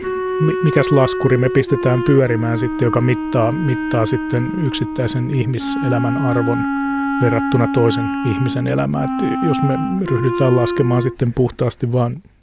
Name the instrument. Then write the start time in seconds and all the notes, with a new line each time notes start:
clarinet
0.00 F#4
1.64 F4
2.23 D#4
5.56 C#4
8.89 C4
10.03 F4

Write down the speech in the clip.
mikäs laskuri me pistetään pyörimään sitten, joka mittaa, mittaa sitten yksittäisen ihmiselämän arvon verrattuna toisen ihmisen elämään. Et jos me ryhdytään laskemaan sitten puhtaasti vain